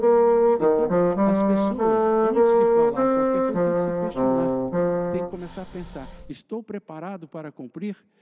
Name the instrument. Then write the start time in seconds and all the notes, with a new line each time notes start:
bassoon
0.00 A#3
0.59 D#3
0.89 F3
1.15 G3
1.78 A3
2.33 A#3
2.95 C4
3.53 F3
4.14 C3
4.71 F3